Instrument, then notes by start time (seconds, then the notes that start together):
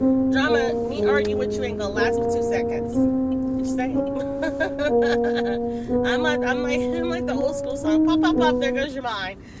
tuba
0.00 C4
0.46 A#3
0.95 G#3
1.95 A#3
2.94 C4
3.93 C#4
4.88 A#3
5.89 B3
7.34 C#4
7.83 D#4
8.34 B3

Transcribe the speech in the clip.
Drama, me argue with you ain't gonna last for two seconds. Saying. I'm like I'm like I'm like the old school song. Pop pop pop. There goes your mind.